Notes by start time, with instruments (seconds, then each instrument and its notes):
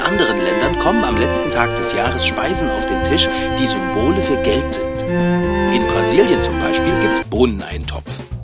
0.00 cello F4, viola F4, violin C5 A5
0.37 cello E4
0.74 cello D4, violin D5
1.10 cello C4
1.46 cello A#3, violin G5
2.16 cello C4, viola E4, violin C5
5.06 cello F3, viola F4, violin A5
5.45 cello G3
5.81 cello A3
6.15 cello A#3
6.51 cello C4, viola E4, violin G5
6.91 violin A#4